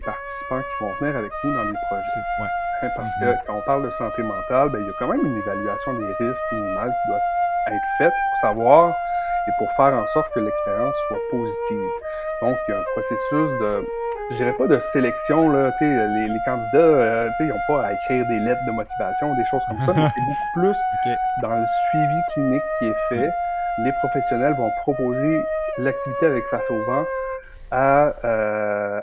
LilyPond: \new Staff \with { instrumentName = "flute" } { \time 4/4 \tempo 4 = 70 cis''4. dis''8 f''4. fis''8 | dis''2 cis''4 dis''4 | f''4 g''4 f''4. dis''8 | d''4 ais'4 dis''4 c''4 |
ais'8 gis'8 dis''4 fis''4 f''4~ | f''2 fis''4 gis''4 | fis''4 f''4 dis''4 f''4~ | f''4 dis''4 cis''4 c''4 | }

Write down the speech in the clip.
participants qui vont venir avec nous dans des projets. Ouais. Hein, parce mm-hmm. que quand on parle de santé mentale, ben, il y a quand même une évaluation des risques minimales qui doit être faite pour savoir et pour faire en sorte que l'expérience soit positive. Donc, il y a un processus de, je dirais pas de sélection, là, les, les candidats, euh, ils n'ont pas à écrire des lettres de motivation, des choses comme ça, mais c'est beaucoup plus dans le suivi clinique qui est fait. Mm. Les professionnels vont proposer l'activité avec face au vent à, euh,